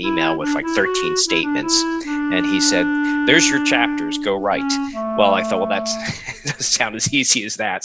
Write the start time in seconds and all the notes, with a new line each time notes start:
0.00 E4
0.39 D4
0.61 E4
0.81 F#4
1.25 E4
1.42 D4
1.61 E4
2.03 D4
4.50 C#4
4.91 A3